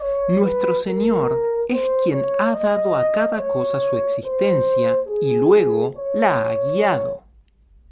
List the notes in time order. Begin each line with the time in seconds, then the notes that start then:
0.00 C#5
0.42 B4
0.86 A#4
1.71 C5
2.11 C#5
2.52 D#5
3.37 C#5
4.23 C5
5.06 G#4
5.94 C#5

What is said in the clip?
Nuestro Señor es quien ha dado a cada cosa su existencia y luego la ha guiado.